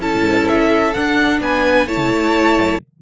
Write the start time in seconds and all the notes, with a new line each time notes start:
0.00 C#4 E4 A4 A5
0.47 E5
0.93 D4 F#5
1.40 B3 B4 G#5
1.86 A3 E4 C#5 A5